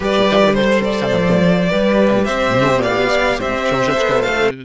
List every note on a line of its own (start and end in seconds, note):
0.00 1.12 G3
0.00 0.56 G4
0.00 0.55 B4
0.00 0.53 D5
0.53 1.69 A4
0.53 0.82 C5
0.53 1.69 C5
0.84 2.24 D5
1.12 1.69 F3
1.69 2.28 G3
1.69 3.96 G4
1.69 2.25 B4
2.24 2.83 C4
2.24 2.82 C5
2.24 2.80 E5
2.82 3.39 B3
2.82 3.38 D5
2.82 3.39 F5
3.38 3.97 C4
3.38 4.51 C5
3.38 4.22 E5
3.96 4.24 B3
3.96 4.51 A4
4.22 4.51 A3
4.22 4.50 F5